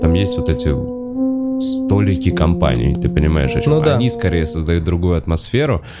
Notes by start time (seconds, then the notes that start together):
0.00 B3
1.14 C4
2.28 F3
3.44 A#3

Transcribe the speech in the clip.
Там есть вот эти столики компаний, ты понимаешь, о чем? Ну да. Они скорее создают другую атмосферу.